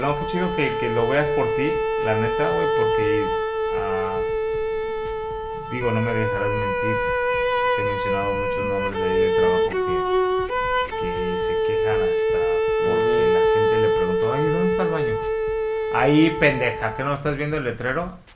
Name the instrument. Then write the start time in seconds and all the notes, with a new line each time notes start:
violin
0.00 A4
5.80 B4
8.93 A4
9.72 F#4
10.49 B4
10.90 A4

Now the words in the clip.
No, qué chido que, que lo veas por ti, la neta, güey, porque. ah, digo, no me dejarás mentir. Te he mencionado muchos nombres de ahí del trabajo que, que se quejan hasta porque la gente le preguntó, ay, ¿dónde está el baño? Ahí, pendeja, ¿que no estás viendo el letrero?